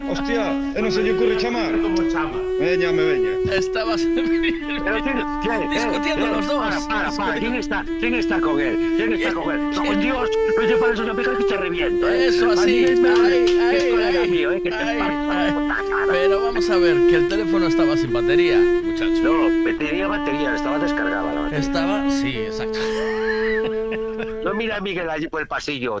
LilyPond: \new Staff \with { instrumentName = "viola" } { \time 4/4 \tempo 4 = 78 cis'4 fis'4 e'4 fis'4~ | fis'4 e'4 d'2~ | d'2~ d'16 e'4.~ e'16~ | e'16 d'4 a'4 g'4 f'8.~ |
f'2.~ f'16 d'8.~ | d'8 g'4 f'4 e'4 f'8~ | f'8 e'4~ e'16 d'2~ d'16 | cis'4 a2. | }